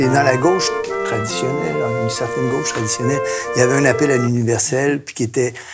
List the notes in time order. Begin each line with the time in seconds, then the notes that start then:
0.00 A#2 D4 F4 A#4
0.21 D#4 C5
0.40 A#3 F4 A#4 D5
0.63 A3
0.85 G3 G4 E5
1.27 F3 C4 A4 F5
1.71 A3 F4 C5
2.14 A#3 A#4 D5
2.99 A3 C5
3.40 A#3 A#4 D5
3.85 A3 G4 E5
4.06 G3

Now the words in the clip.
Et dans la gauche traditionnelle, une certaine gauche traditionnelle, il y avait un appel à l'universel, puis qui était